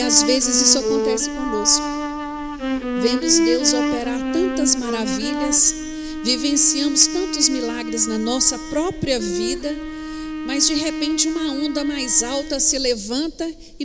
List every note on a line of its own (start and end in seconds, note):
0.00 0.39 D4
0.41 0.80 B3
0.80 1.19 A3
1.19 2.59 D4
2.59 2.79 C4
2.81 3.21 B3
3.21 3.59 E4
3.59 3.99 D4
4.02 4.82 C4
4.82 5.01 A#3
5.01 5.21 C4
5.21 5.61 D4
5.61 9.19 D#4
9.19 9.59 F4
9.61 12.81 D#4